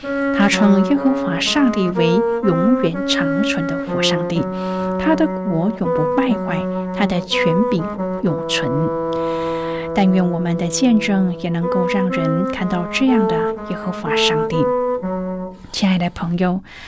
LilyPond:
\new Staff \with { instrumentName = "bassoon" } { \time 4/4 \tempo 4 = 124 cis'4 fis4 cis4 gis4 | ais4 c'4 cis'2 | f4 fis2. | b4 fis2 b4 |
gis8 fis8 e2.~ | e1 | b4 c'4 gis4 a4 | gis4 a4 b4 fis4 | }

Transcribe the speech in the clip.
他称耶和华上帝为永远长存的活上帝，他的国永不败坏，他的权柄永存。但愿我们的见证也能够让人看到这样的耶和华上帝。亲爱的朋友，